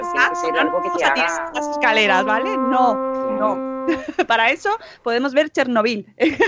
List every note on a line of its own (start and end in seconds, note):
0.00 1.02 F4
1.04 1.53 E4
1.53 2.02 D4
2.02 4.06 C4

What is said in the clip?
Tiene que ser Exacto, algo que no te haga... las escaleras, ¿vale? No, Claro, para eso podemos ver Chernobyl.